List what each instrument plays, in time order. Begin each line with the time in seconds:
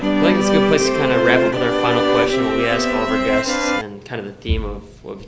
0.00 cello G3, viola B3, violin D4 D5
0.36 violin G4
0.75 cello A3, viola C4, violin C5
1.16 violin F4
1.52 cello B3, viola D4, violin G4 D5
2.29 viola C4, cello C4, violin E5
2.67 viola B3
3.07 viola C4, violin C5
3.46 viola D4, violin B4 F5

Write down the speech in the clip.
I think it's a good place to kind of wrap up with our final question. What we ask all of our guests, and kind of the theme of what we've